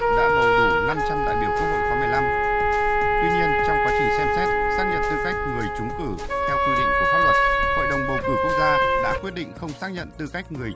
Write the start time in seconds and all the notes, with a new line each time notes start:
0.00 A#4
0.95 G#4
6.29 C#5
8.22 C5